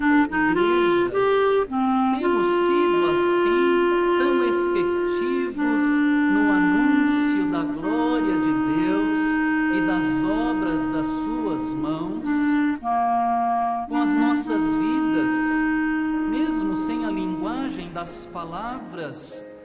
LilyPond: \new Staff \with { instrumentName = "clarinet" } { \time 4/4 \tempo 4 = 108 d'8 dis'8 f'4 g'4 c'4 | f'1~ | f'2 d'2~ | d'2 dis'2~ |
dis'1~ | dis'2 d'4 ais4~ | ais4 d'4 dis'2~ | dis'1 | }